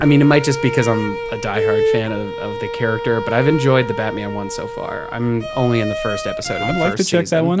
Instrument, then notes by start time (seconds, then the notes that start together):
violin
0.01 A#4
1.53 A4
2.05 A#4
5.40 D#5
6.44 F5